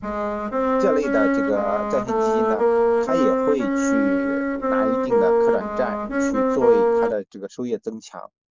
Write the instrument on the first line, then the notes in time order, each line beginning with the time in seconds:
bassoon
0.02 G#3
0.50 C4
1.01 C#4
1.54 G#3
2.06 A3
2.57 A#3
3.06 C4
3.57 C#4
4.60 C4
5.08 A#3
5.58 G#3
6.08 C#4
6.33 C4
6.60 A#3